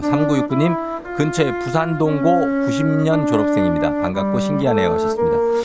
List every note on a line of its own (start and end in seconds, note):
0.00 0.48 D4
0.48 1.00 E4
1.03 2.03 F4
2.03 3.07 C#4
3.08 4.12 D4
4.12 4.64 G3
4.64 5.15 A3
5.15 5.63 A#3